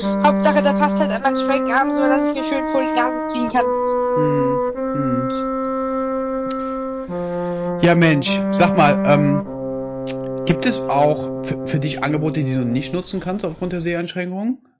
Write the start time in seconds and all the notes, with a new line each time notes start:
0.00 G3
1.22 C4
1.79 D4
2.35 D#4
3.55 B3
4.73 C4
7.07 F3
8.25 G3
9.44 C3